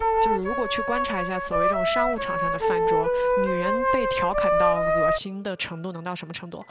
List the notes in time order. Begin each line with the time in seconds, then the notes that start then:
0.00 A4
0.44 C#5
1.50 D5
1.72 E5
2.16 C#5
2.60 A4
3.03 B4
3.45 C5
4.32 D5
4.74 D#5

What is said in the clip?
就是如果去观察一下所谓这种商务场上的饭桌，女人被调侃到恶心的程度能到什么程度？